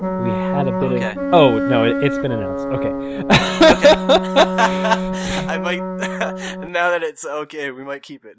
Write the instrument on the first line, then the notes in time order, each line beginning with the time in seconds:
bassoon
0.00 F#3
1.14 C#4
2.26 C#3
3.37 F#3